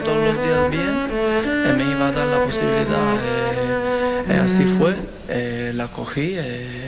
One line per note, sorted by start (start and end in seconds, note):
0.00 0.35 A3
0.35 0.70 B3
0.74 1.09 C#4
1.09 1.44 A3
1.44 1.78 D4
1.78 2.13 C#4
2.13 2.48 B3
2.51 2.86 A3
2.86 3.19 G#3
3.19 3.54 A#3
3.54 4.24 B3
4.25 4.95 F#3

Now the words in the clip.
todos los días bien y me iba a dar la posibilidad. Eh, así fue, eh, la cogí